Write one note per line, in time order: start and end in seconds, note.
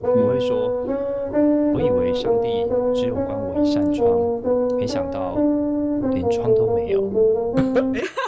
0.02 0.87 B3
0.87 1.31 C#4
1.32 1.77 D4
1.78 2.23 B3
2.24 2.69 A#3
2.69 3.14 B3
3.14 3.53 C#4
3.53 3.98 D4
3.98 4.42 A#3
4.44 4.88 B3
4.88 5.33 C#4
5.34 6.01 D4
6.02 6.22 C4
6.22 6.44 A#3
6.44 6.66 A3
6.66 6.88 A#3
6.88 7.10 G3
7.13 7.34 A3
7.34 7.53 A#3
7.53 7.97 C4